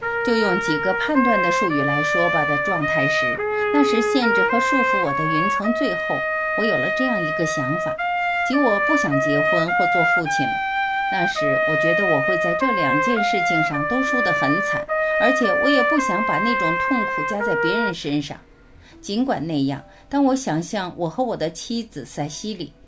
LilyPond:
\new Staff \with { instrumentName = "trumpet" } { \time 4/4 \tempo 4 = 107 ais'2 c''4 d''4~ | d''4 dis''4 gis'4. ais'8 | c''4 cis''4 dis''2~ | dis''2~ dis''16 f''4 d''8.~ |
d''16 dis''4 f''4 g''4.~ g''16~ | g''16 dis''2~ dis''16 c''4 f''8~ | f''8 d''2 dis''4 d''8~ | d''8 c''2~ c''8 ais'4 | }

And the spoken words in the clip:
就用几个判断的术语来说吧的状态时，那时限制和束缚我的云层最后，我有了这样一个想法，即我不想结婚或做父亲了。那时我觉得我会在这两件事情上都输得很惨，而且我也不想把那种痛苦加在别人身上。尽管那样，当我想象我和我的妻子塞西莉。